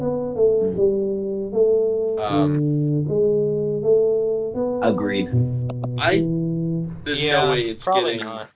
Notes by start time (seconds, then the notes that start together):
0.00 B3
0.35 A3
0.76 G3
1.52 A3
2.29 D3
3.08 G#3
3.83 A3
4.54 B3
5.31 B2
6.09 E3